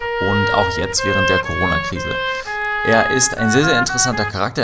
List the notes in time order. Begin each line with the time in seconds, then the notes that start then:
0.00 A#4
0.97 C5
1.44 C#5
1.95 C5
2.45 G#4
3.37 F#4
3.61 F4
3.87 F#4
4.11 G#4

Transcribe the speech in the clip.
und auch jetzt während der Corona-Krise. Er ist ein sehr, sehr interessanter Charakter.